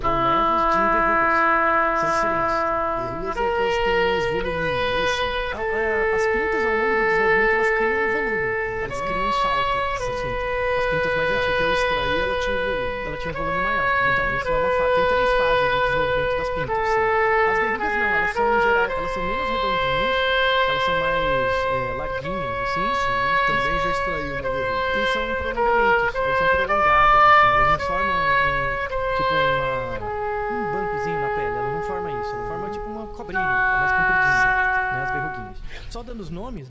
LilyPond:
\new Staff \with { instrumentName = "oboe" } { \time 4/4 \tempo 4 = 54 e'2. ais'4 | b'4 a'2. | cis''4 b'2. | cis''4 b'2 a'4 |
gis'8 ais'8 c''2. | cis''2 c''4 ais'8 c''8 | d''4 cis''4 c''4 gis'4~ | gis'2 fis'2 | }